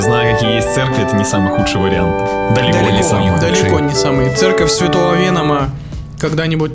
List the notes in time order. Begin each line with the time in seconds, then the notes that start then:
0.00 A3 F#4 D5 A5
0.42 B3 G4 G5
0.65 A5
0.88 C4 E5
1.30 D4 F#4 D5
1.53 G5
1.72 G3 D4 B4
3.45 A3 F#4 F#5
3.92 G3 B4 E5
4.34 A3 C#4 A4
4.77 D3 F#4 D5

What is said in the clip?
зная, какие есть церкви, это не самый худший вариант. Далеко, далеко не самый худший. Далеко не самый. Церковь Святого Венома когда-нибудь